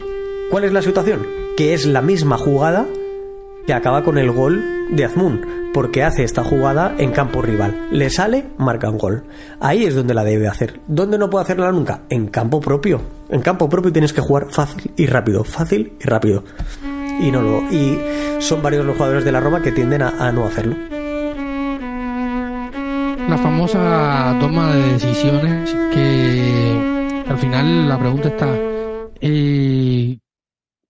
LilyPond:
\new Staff \with { instrumentName = "viola" } { \time 4/4 \tempo 4 = 66 g'1 | f'2. e'8 d'8 | e'4 d'2.~ | d'1~ |
d'2~ d'8 cis'4 d'8~ | d'8 e'2~ e'8 d'8 cis'8 | b4 cis'8 b8 a8 b8 cis'8 d'8 | e'4 cis'4 b4 a4 | }